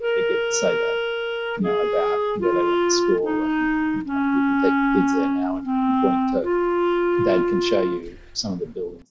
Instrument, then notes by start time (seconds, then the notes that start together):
clarinet
0.00 A#4
1.61 G#4
2.39 F4
3.22 D#4
4.05 C#4
5.62 C4
6.42 F4